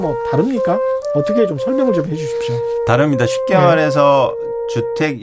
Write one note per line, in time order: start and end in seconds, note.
0.00 0.51 A#4
0.54 1.02 C5
1.02 1.53 D5
1.56 2.07 C5
2.08 3.09 A#4
3.09 4.12 C5
4.13 5.17 A#4